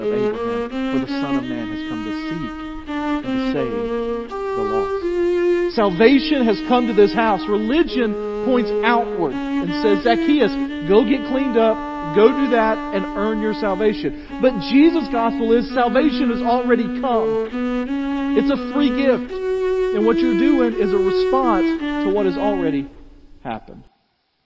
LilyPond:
\new Staff \with { instrumentName = "viola" } { \time 4/4 \tempo 4 = 84 gis8 ais8 c'8 cis'8 dis'2 | d'8 c'8 ais4 g'4 f'4 | dis'2. gis4~ | gis4 cis'8 d'8 e'8 cis'8 d'4~ |
d'1 | cis'2 b2 | a8 b8 cis'4 b4 fis'4 | e'4 fis'4 e'8 d'8 cis'4 | }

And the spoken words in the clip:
of Abraham. For the Son of Man has come to seek and to save the lost. Salvation has come to this house. Religion points outward and says, Zacchaeus, go get cleaned up, go do that, and earn your salvation. But Jesus' gospel is salvation has already come. It's a free gift. And what you're doing is a response to what has already happened.